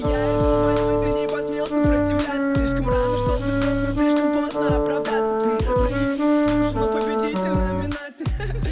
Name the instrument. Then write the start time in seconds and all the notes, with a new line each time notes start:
bassoon
0.00 D3
1.69 D4
2.26 C#4
2.83 B3
3.38 C#4
3.94 D4
4.52 D3
5.05 A3
5.65 B3
5.89 C#4
6.17 D4
6.74 A3
7.32 F#3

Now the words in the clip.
я иду войной, ты не посмел сопротивляться. Слишком рано, чтобы сдохнуть, слишком поздно оправдаться. Ты проеб душу, но победитель номинации.